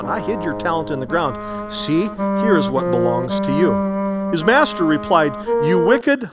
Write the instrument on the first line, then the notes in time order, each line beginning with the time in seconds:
bassoon
0.00 G#2
1.08 G#3
2.17 G3
2.75 F3
3.28 G3
4.39 G#3
5.45 A#3